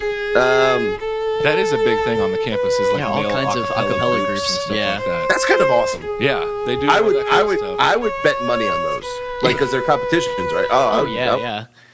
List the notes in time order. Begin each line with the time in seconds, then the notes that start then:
0.00 G#4
1.00 A4
2.50 B4
3.00 C#5
4.97 C5
6.01 G#4
8.01 C#5
9.02 B4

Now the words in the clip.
Um, That is a big thing on the campus. Is like Yeah, all male kinds of acapella acapella groups, groups, and stuff yeah. like that. that's kind of awesome. Yeah, they do. I would, that kind I of would, stuff. I would bet money on those, like because they're competitions, right? Oh, Oh would- yeah, I- yeah,